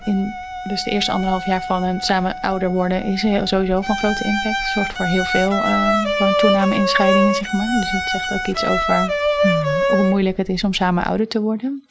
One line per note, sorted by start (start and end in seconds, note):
0.00 3.82 F#5
3.82 4.92 G5
4.95 5.50 F#5
5.50 6.05 E5
6.05 6.60 D5
6.60 7.42 C#5
7.43 8.53 F#5
8.55 9.08 E5
9.08 9.63 D5
9.63 10.18 C#5